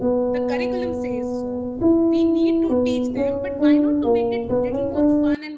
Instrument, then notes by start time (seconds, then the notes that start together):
tuba
0.00 B3
1.81 E4
2.69 B3
3.16 C#4
3.59 D4
4.04 A#3
4.49 B3
4.71 C#4
4.94 D4